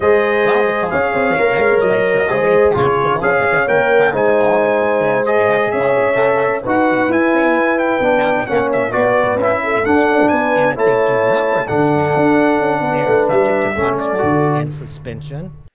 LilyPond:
<<
  \new Staff \with { instrumentName = "trumpet" } { \time 4/4 \tempo 4 = 131 dis''2 f''2 | dis''2 cis''4 f''4 | g''4 gis''2~ gis''8 dis''8~ | dis''8 e''2 fis''4 gis''8~ |
gis''4 g''4. fis''8 e''8 d''8~ | d''8 e''4 fis''4 gis''4 a''8~ | a''4. fis''2~ fis''8~ | fis''4 e''4. d''4. | }
  \new Staff \with { instrumentName = "horn" } { \time 4/4 c''2 cis''2~ | cis''4 c''4 gis'4 cis''4~ | cis''4 c''2.~ | c''8 cis''2 b'4.~ |
b'2~ b'8 cis''4 b'8~ | b'4 a'4. b'4 cis''8~ | cis''4. a'2~ a'8 | b'2 a'2 | }
  \new Staff \with { instrumentName = "trombone" } { \time 4/4 gis'2. ais'4~ | ais'4 gis'4 f'4 gis'4 | ais'4 dis'2~ dis'8 gis'8~ | gis'4. a'4 fis'4 e'8~ |
e'4. d'4 cis'4 fis'8~ | fis'8 e'4 d'2 e'8~ | e'4. d'2~ d'8~ | d'2 cis'4 fis'4 | }
  \new Staff \with { instrumentName = "tuba" } { \time 4/4 gis2 cis'8 c'8 ais8 gis8 | fis4 gis4 cis4 cis'4 | ais4 gis2.~ | gis8 cis'2 dis'4 e'8~ |
e'4. b4 ais4 b8~ | b8 cis'4 d'4 b4 a8~ | a4. d4 d'4 cis'8 | b8 a8 g4 a4 d4 | }
>>